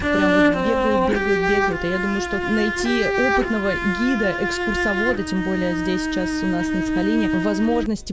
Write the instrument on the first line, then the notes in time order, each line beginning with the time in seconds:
cello
0.01 D4
0.53 C4
1.15 G4
1.72 F4
2.85 G4
3.43 F4
5.15 D#4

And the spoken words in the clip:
прям вот бегают, бегают, бегают. И я думаю, что найти опытного гида, экскурсовода, тем более здесь сейчас у нас на Сахалине, возможности